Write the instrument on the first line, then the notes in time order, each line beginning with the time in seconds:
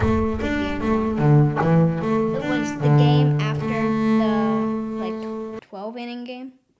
double bass
0.00 A3
0.41 D4
0.81 A3
1.18 D3
1.61 E3
2.01 A3
2.41 D4
2.80 D3
3.60 A3